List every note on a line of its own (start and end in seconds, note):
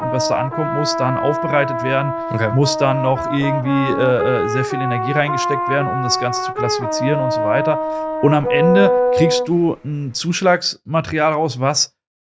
0.00 0.50 D#4
0.50 2.61 E4
2.61 3.14 D#4
3.14 3.40 E4
3.40 3.63 D#4
3.63 4.16 C#4
4.17 4.69 G#4
4.70 5.22 F#4
5.26 5.79 F4
5.79 6.56 F#4
6.56 6.82 G#4
6.82 8.39 D#4
8.43 9.48 B3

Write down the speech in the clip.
was da ankommt, muss dann aufbereitet werden, okay. muss dann noch irgendwie äh, äh, sehr viel Energie reingesteckt werden, um das Ganze zu klassifizieren und so weiter. Und am Ende kriegst du ein Zuschlagsmaterial raus, was